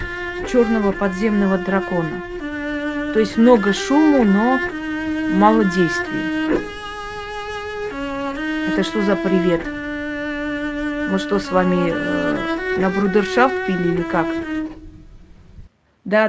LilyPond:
\new Staff \with { instrumentName = "cello" } { \time 4/4 \tempo 4 = 131 f'4 g'4 f'2~ | f'4~ f'16 d'2 dis'8 f'16~ | f'16 g'4 f'4 dis'4.~ dis'16~ | dis'16 f'4 dis'4 gis'4.~ gis'16~ |
gis'4~ gis'16 cis'4 dis'4 e'8.~ | e'4 d'2.~ | d'4 cis'4 d'4 e'8 fis'8 | g'8 fis'2 e'4 dis'8 | }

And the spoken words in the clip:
черного подземного дракона. То есть много шуму, но мало действий. Это что за привет? Мы что с вами э, на брудершафт пили или как? Да,